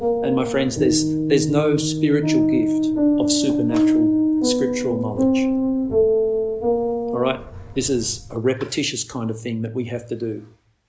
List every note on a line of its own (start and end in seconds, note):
0.00 0.73 A#3
0.76 2.22 D#3
2.22 2.95 D#4
2.96 3.69 D4
3.69 4.41 D#4
4.41 5.14 B3
5.17 5.90 C4
5.90 6.61 A3
6.61 7.34 A#3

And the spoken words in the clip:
And my friends, there's, there's no spiritual gift of supernatural scriptural knowledge. All right? This is a repetitious kind of thing that we have to do.